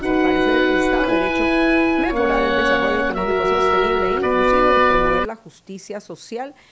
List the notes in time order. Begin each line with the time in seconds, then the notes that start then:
0.00 D#4 F#4 B4 F#5
1.07 E4 G#5
2.06 A#3 C#4 C#5
2.15 F#5
3.14 F#3 F#4 A#4 E5
4.21 B3 B4 D5